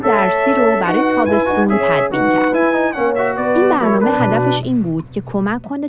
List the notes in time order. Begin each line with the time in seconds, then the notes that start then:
0.00 A3 A4 C#5 E5
0.45 C#4
0.84 D#4 F#4 B4 F#5
1.25 E4 G#5
1.32 E4
1.46 D#4 F#4
1.68 C#4 G#4 C#5 E5
2.09 D#4 F#4 B4 F#5
2.52 E4 G#5
2.73 D#4
2.92 A#3 C#4 C#5 F#5
3.15 F#4 E5
3.35 B3 B4 D5
3.79 F#3 E4 A#4 C#5
4.00 D4 B4
4.18 B2 F#4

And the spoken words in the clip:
درسی رو برای تابستون تدوین کردند. این برنامه هدفش این بود که کمک کنه